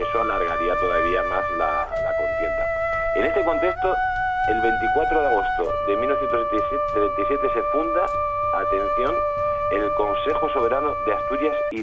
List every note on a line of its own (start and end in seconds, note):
0.00 1.86 D5
1.90 3.75 E5
3.75 5.62 F#5
5.63 11.71 D5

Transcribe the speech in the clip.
eso alargaría todavía más la, contienda. En este contexto, el 24 de agosto de 1937 se funda, atención, el Consejo Soberano de Asturias y